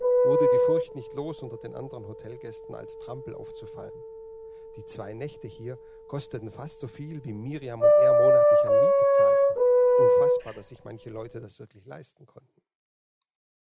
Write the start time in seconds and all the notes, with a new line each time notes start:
0.00 B4
0.87 A4
7.80 D5
8.67 C#5
9.56 B4